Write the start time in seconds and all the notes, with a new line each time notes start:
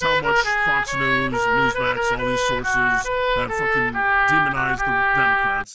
0.00 B4
0.23 A#4
0.44 G#4
0.87 C#5
1.31 A#4
1.74 B4
1.95 A#4
2.18 B4
2.63 F#4
3.04 B4
3.48 A4
3.93 G4
4.55 F#4
4.77 G4